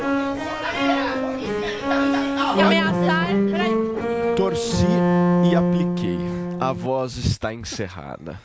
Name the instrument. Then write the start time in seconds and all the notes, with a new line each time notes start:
double bass
0.00 C#4
0.36 D#4
0.74 C#4
1.07 C4
1.45 G#3
1.80 C#4
2.51 G3
2.88 F3
3.25 G3
3.59 A3
4.00 A#3
4.71 F3